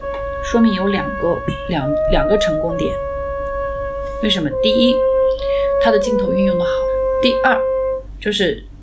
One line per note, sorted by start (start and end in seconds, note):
0.00 1.78 C#5
1.79 2.68 D#5
2.68 4.47 C#5
4.49 5.38 C5
5.38 6.03 C#5
6.03 6.24 B4
6.24 8.03 C5